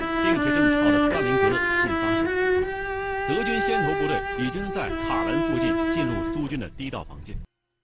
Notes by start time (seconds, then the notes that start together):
0.00 E4
0.35 D4
1.14 G4
1.51 F4
1.87 E4
2.25 F#4
2.62 G4
4.88 E4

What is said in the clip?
并且正朝着斯大林格勒进发着。德军先头部队已经在卡兰附近进入苏军的第一道防线，